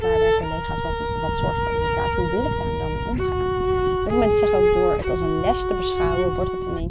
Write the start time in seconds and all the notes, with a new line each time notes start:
0.00 A4
0.42 A#4
3.18 F#4
4.09 G#4
5.03 F#4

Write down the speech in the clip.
waarbij collega's wat, wat zorgt voor irritatie, hoe wil ik daar dan mee omgaan? Heel veel mensen zeggen ook door het als een les te beschouwen, wordt het in één